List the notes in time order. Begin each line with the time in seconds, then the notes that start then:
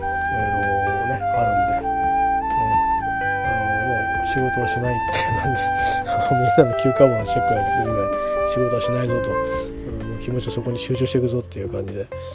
0.00 G5
1.19 F5
1.82 G5
2.40 A5
3.01 G5
4.82 A5
5.42 G5
6.05 F5
6.62 E5
7.26 F5
7.55 G5
7.84 D5
9.07 C5